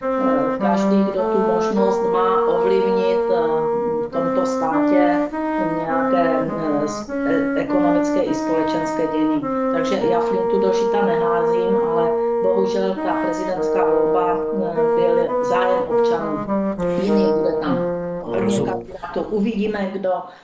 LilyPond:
\new Staff \with { instrumentName = "bassoon" } { \time 4/4 \tempo 4 = 102 c'4 g4 a4 ais4~ | ais2. c'4 | d'4 dis'4 c'4 gis4 | cis'4 d'4 dis'2 |
c'4 ais2.~ | ais2 dis'4 dis4~ | dis4 ais4 b4 ais8 gis8 | g8 f8 dis4 f4 ais,4 | }